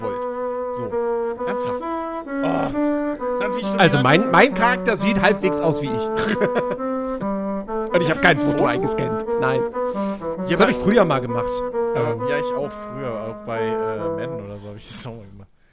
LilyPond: \new Staff \with { instrumentName = "bassoon" } { \time 4/4 \tempo 4 = 133 b2 ais4 b4 | e'4 cis'4 d'4 b4 | g4 c'4 fis4 g4 | d4 a4 b4 c'4 |
g4 a8 b8 cis'8 d'4 a8~ | a8 ais4 b8 g8 e8 fis8 b,8~ | b,4 b4 ais4 b4 | gis2 a4 e4 | }